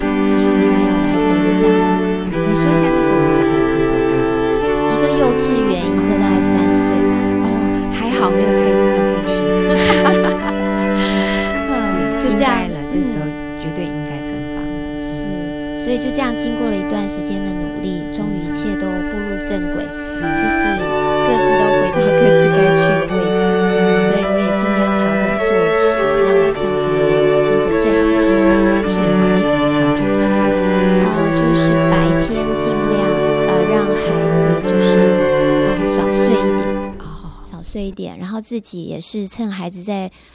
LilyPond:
<<
  \new Staff \with { instrumentName = "violin" } { \time 4/4 \tempo 4 = 52 g'4 a'4 b'4 a'4~ | a'4 g'2 b'4 | d''4 e''2 fis''4~ | fis''1~ |
fis''4. g''8 a''4 g''4 | fis''4 e''2 d''4 | cis''4 d''4 b'4 cis''4 | d''2 c''4 b'4 | }
  \new Staff \with { instrumentName = "violin" } { \time 4/4 d'2 g'2 | fis'4 d'2 g'4 | a'4 b'4 a'2~ | a'1~ |
a'2 d''8 cis''8 b'8 cis''8 | d''2 cis''4 a'4~ | a'2 g'2 | fis'4. g'8 a'8 fis'8 g'4 | }
  \new Staff \with { instrumentName = "viola" } { \time 4/4 b4 a4 e'2 | d'8 c'8 b2 d'4~ | d'2 cis'4 d'4~ | d'1~ |
d'4. e'8 fis'4 g'4 | a'4 b'4 a'8 g'8 fis'4 | e'4 d'2 e'4 | a2 d'2 | }
  \new Staff \with { instrumentName = "cello" } { \time 4/4 g4 fis4 e8 d8 c4 | d4 g,2 g4 | fis4 g4 a4 d4~ | d1 |
d'2 d4 e4 | fis4 g4 a4 d4 | a8 g8 fis8 d8 g8 fis8 e4 | d4. e8 fis8 d8 g4 | }
>>